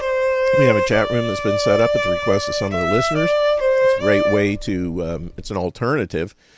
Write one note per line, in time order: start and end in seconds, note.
0.00 0.90 C5
0.91 2.70 D5
2.71 3.15 E5
3.15 3.59 D5
3.59 4.00 C5
4.00 4.45 D5